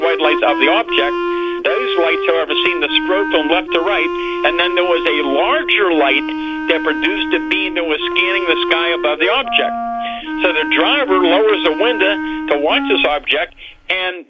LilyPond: \new Staff \with { instrumentName = "clarinet" } { \time 4/4 \tempo 4 = 147 g'8 f'8 e'4 f'2 | g'2 f'4 dis'4~ | dis'4 f'2.~ | f'2~ f'8 dis'4.~ |
dis'2.~ dis'8 f'8~ | f'2~ f'8 ais'8 ais4~ | ais4 dis'2 d'4 | dis'2. cis'4 | }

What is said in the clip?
white lights of the object. Those lights, however, seemed to strobe from left to right, and then there was a larger light that produced a beam that was scanning the sky above the object. So the driver lowers the window to watch this object, and